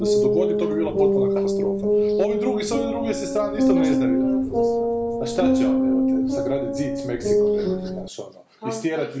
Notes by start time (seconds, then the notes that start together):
0.00 G#3
0.94 G3
1.81 G#3
2.71 C#4
3.57 C4
4.53 A#3
5.40 C4
6.29 C#4
7.23 G#3
7.63 F#3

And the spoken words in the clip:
Da se dogodi, to bi bila potpuna katastrofa. Ovi drugi s ove druge se strane isto ne znaju. A šta će on, evo te, sagraditi zid s Meksikom, evo te, znaš, ono, istjerati